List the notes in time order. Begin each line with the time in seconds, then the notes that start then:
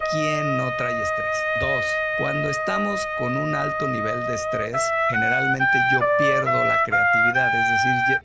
0.00 D#5
4.72 E5
5.12 F#5
5.59 G5
6.00 D5
6.45 E5
6.90 F5
7.34 G5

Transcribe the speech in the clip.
¿quién no trae estrés? Dos, cuando estamos con un alto nivel de estrés, generalmente yo pierdo la creatividad, es decir,